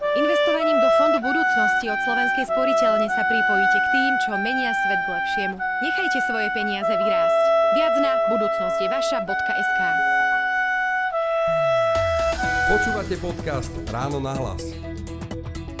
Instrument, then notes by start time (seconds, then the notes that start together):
clarinet
0.00 D5
0.58 E5
1.21 F#5
1.84 G5
2.47 E5
3.07 F#5
4.30 G5
5.58 F#5
6.80 E5
9.26 F#5
11.11 E5
12.36 F#5